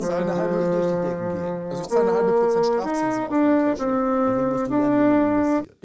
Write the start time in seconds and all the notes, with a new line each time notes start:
0.00 F3
1.89 A#3
2.83 D#4
3.29 D4
3.78 C4
4.69 D4